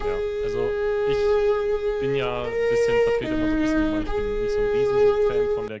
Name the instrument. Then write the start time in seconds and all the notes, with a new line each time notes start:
viola
0.00 G#4
2.44 A#4
3.22 D#4
4.06 G#4